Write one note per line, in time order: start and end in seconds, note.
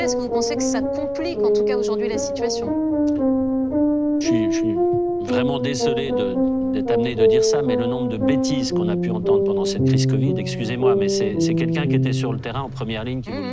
0.00 0.26 B3
0.30 0.55 A#3
0.55 0.81 C4
0.81 1.33 C#4
1.34 2.13 G#3
2.13 2.39 C#4
2.39 2.65 A#3
2.66 2.91 D#4
2.91 3.17 D4
3.18 3.70 C4
3.71 4.23 D4
4.24 4.75 E4
4.75 5.28 F4
5.28 5.79 B3
5.79 6.06 A#3
6.09 6.34 B3
6.34 6.86 C4
6.86 7.12 A#3
7.17 7.65 A3
7.65 8.18 B3
8.20 8.70 C4
8.70 9.23 F3
9.23 9.76 G3
9.78 10.25 C3
10.25 10.78 F#3
10.80 11.33 G3
11.33 11.84 E3
11.84 12.36 C3